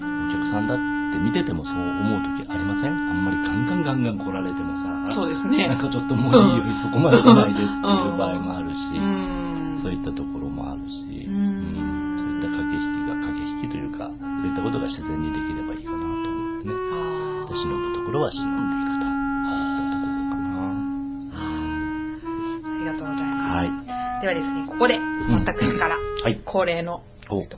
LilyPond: \new Staff \with { instrumentName = "clarinet" } { \time 4/4 \tempo 4 = 73 d'2 cis'4 d'4~ | d'4 cis'2.~ | cis'1~ | cis'2~ cis'16 d'4.~ d'16~ |
d'4~ d'16 cis'4 dis'4 e'8.~ | e'16 fis'4 f'4 cis'4.~ cis'16~ | cis'2 dis'4 e'8 dis'8 | cis'4 b8 cis'8 dis'4 gis'4 | }